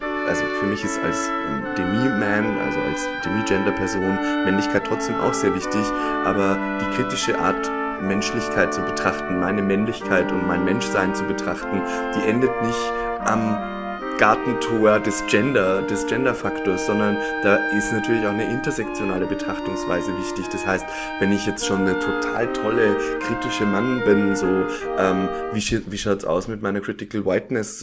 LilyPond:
<<
  \new Staff \with { instrumentName = "oboe" } { \time 4/4 \tempo 4 = 75 d''4 e''4 fis''4 g''4~ | g''4 fis''4 e''4 d''4 | e''4. d''2~ d''8~ | d''8 ais'2 c''4 d''8~ |
d''8 dis''2 f''4.~ | f''8 g''2. gis''8 | ais''4. gis''8 g''4 f''4 | dis''4 f''2 dis''4 | }
  \new Staff \with { instrumentName = "trumpet" } { \time 4/4 a'2. b'4 | a'2~ a'8 g'8 fis'4 | b'4 a'4 fis'2~ | fis'8 g'2 f'4.~ |
f'8 dis'8 f'8 g'4 c''4 ais'8~ | ais'1~ | ais'2.~ ais'8 gis'8 | g'4 c''4 ais'8 gis'8 g'4 | }
  \new Staff \with { instrumentName = "clarinet" } { \time 4/4 fis'4 e'4 d'2 | e'4 d'4 cis'4 d'4~ | d'4 cis'4 a2~ | a8 d'4 dis'4 c'4 ais8~ |
ais4. dis'2 d'8~ | d'8 dis'2. f'8 | dis'8 f'4. dis'4 d'4 | dis'2 d'4 ais4 | }
  \new Staff \with { instrumentName = "bassoon" } { \time 4/4 d'4 cis'4 c'4 b4 | cis'4 d'4 a4 b8 a8 | g4 a4 d2~ | d8 g2 a4 ais8~ |
ais8 g4 c'8 ais8 gis4 ais8~ | ais8 dis2 dis'4 d'8~ | d'4. dis'4. ais4 | c'8 ais8 gis4 ais4 dis4 | }
>>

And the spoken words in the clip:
also für mich ist als ähm, Demi-Man, also als Demi-Gender-Person Männlichkeit trotzdem auch sehr wichtig, aber die kritische Art Menschlichkeit zu betrachten, meine Männlichkeit und mein Menschsein zu betrachten, die endet nicht am Gartentor des Gender, des Gender-Faktors, sondern da ist natürlich auch eine intersektionale Betrachtungsweise wichtig. Das heißt, wenn ich jetzt schon eine total tolle kritische Mann bin, so ähm, wie, wie schaut's aus mit meiner Critical Whiteness?